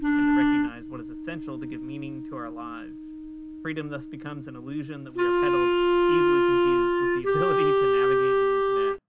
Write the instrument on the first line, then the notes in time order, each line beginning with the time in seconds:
clarinet
0.00 D4
0.69 D#4
5.16 F4
7.23 G4